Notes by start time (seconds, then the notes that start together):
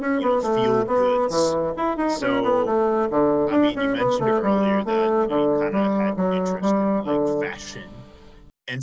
0.00 C#4
0.21 B3
0.42 A3
0.86 B3
1.29 E3
1.76 E4
1.97 D#4
2.21 C#4
2.43 B3
2.65 A3
3.10 D3
3.50 D4
3.75 C#4
3.97 B3
4.19 A3
4.42 G3
4.84 A3
5.28 D3
5.71 G3
6.16 F#3
6.61 G3
7.04 D3